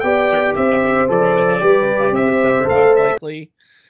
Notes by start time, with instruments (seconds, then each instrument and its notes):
0.00 tuba B3, trombone G4, horn D5, trumpet G5
0.55 tuba C4, horn C5, trumpet E5
1.08 tuba F3, trombone A4, trumpet D5
1.60 tuba G3, trombone G4, horn B4
2.11 tuba C4, horn C5, trumpet E5
2.64 tuba A3, trombone A4, trumpet F5
2.96 trumpet E5